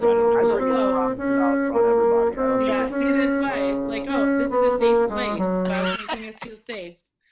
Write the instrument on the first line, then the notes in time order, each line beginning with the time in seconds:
bassoon
0.00 A#3
0.57 C4
1.17 C#4
1.72 A#3
2.36 C4
2.89 C#4
3.47 C#3
4.08 C#4
4.49 B3
4.79 A#3
5.08 G#3
5.37 F#3